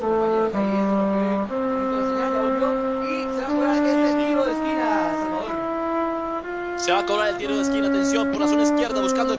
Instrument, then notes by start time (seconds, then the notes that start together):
bassoon
0.00 A3
0.52 G3
1.48 C4
3.46 D4
4.44 D#4
5.46 E4
6.42 F4
7.42 C#4
8.37 D4
8.89 C4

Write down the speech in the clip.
Compañeros, ahí eso no fue señal, ya volvió y se va a cobrar sí. tiro de esquina, Salvador. Se va a cobrar el tiro de esquina, atención por la zona izquierda, buscando el